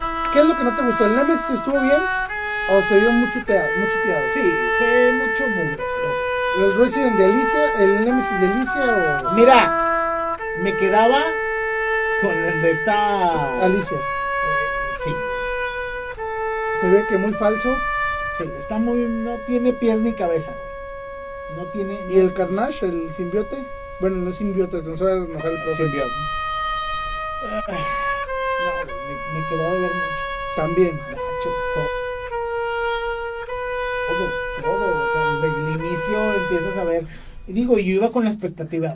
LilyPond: \new Staff \with { instrumentName = "oboe" } { \time 4/4 \tempo 4 = 52 e'4. fis'8 gis'4 a'4~ | a'4 b'4 a'4 g'8 fis'8 | e'4 a'2~ a'8 b'8 | cis''4 b'4 a'4 d''4 |
cis''1~ | cis''2 dis''2 | cis''8 c''8 cis''2 b'4 | ais'4 b'4 ais'4 b'4 | }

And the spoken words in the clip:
¿qué es lo que no te gustó? ¿El Nemesis estuvo bien? ¿O se vio mucho teado? Mucho teado? Sí, fue mucho mugrero, ¿El Resident de Alicia? ¿El Nemesis de Alicia? O... Mira, me quedaba con el de esta... Alicia. Eh, sí, güey. Se ve que muy falso. Sí, está muy... No tiene pies ni cabeza, güey. No tiene. ¿Y el Carnage, el simbiote? Bueno, no es simbiote, no se va a enojar el profe. Simbiote. No, güey, me, me quedó de ver mucho. También. Gacho, todo. Todo, todo. O sea, desde el inicio empiezas a ver. y Digo, yo iba con la expectativa.